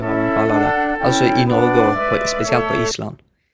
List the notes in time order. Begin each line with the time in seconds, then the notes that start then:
0.00 C#4 E4 A4 E5
0.47 D4 F#5
0.98 C#4 E4 G5
1.44 B3 D4 D5 F#5
1.93 G#3 B4 E5
2.43 A3 A4 C#5